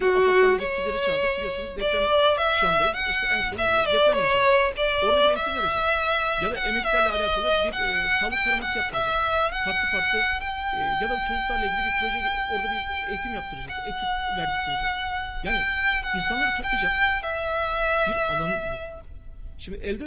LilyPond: \new Staff \with { instrumentName = "violin" } { \time 4/4 \tempo 4 = 101 fis'4 cis''2 d''4 | e''4 fis''4 e''8 d''8 cis''4 | d''4 e''2 fis''8 e''8 | dis''4 fis''4 g''8 fis''8 e''4 |
fis''4. g''2~ g''8~ | g''2. fis''4~ | fis''2 g''4 fis''4 | g''4 e''2. | }